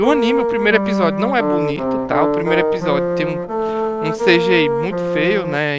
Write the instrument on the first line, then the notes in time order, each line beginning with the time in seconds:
bassoon
0.01 A#3
0.69 G3
1.37 D3
1.76 C3
2.08 D3
2.44 D#3
2.79 F3
3.47 A3
4.18 A#3
4.89 F3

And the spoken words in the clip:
o anime, o primeiro episódio não é bonito, tá, o primeiro episódio tem um um CGI muito feio, né,